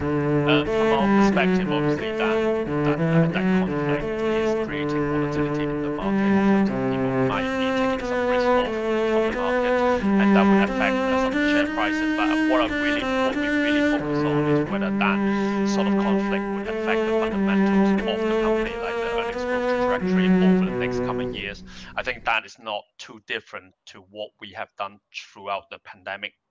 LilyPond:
\new Staff \with { instrumentName = "cello" } { \time 4/4 \tempo 4 = 90 d4 a8 g8 fis8 d8 a4 | d8 e8 fis8 d8 a4 d4~ | d4 g4 c4 c'4 | b4 a4 b4 g4 |
c'4 d'8 dis'4. d'8 c'8 | d'4 d4 g2~ | g4 a4 g4 a4 | ais4 b4 fis4 b,4 | }